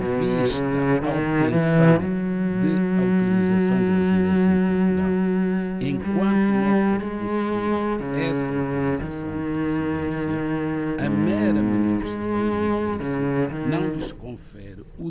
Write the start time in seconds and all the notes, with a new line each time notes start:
0.00 B2
0.51 C#3
1.01 D#3
1.51 E3
2.00 F#3
6.04 G3
7.00 G#3
8.00 C#3
9.00 D#3
11.00 G#2
12.01 G#3
13.00 C#3
13.50 D#3